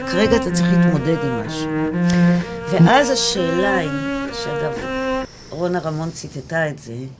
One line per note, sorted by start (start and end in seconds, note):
0.00 0.48 C4
0.49 0.97 F3
0.97 1.44 A#3
1.45 1.92 D#3
1.92 2.40 F3
2.41 3.35 A#3
3.35 3.83 C4
3.83 4.29 C#4
4.29 4.76 A#3
4.81 5.25 C4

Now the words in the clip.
כרגע אתה צריך להתמודד עם משהו. ואז השאלה היא, שאגב, רונה רמון ציטטה את זה,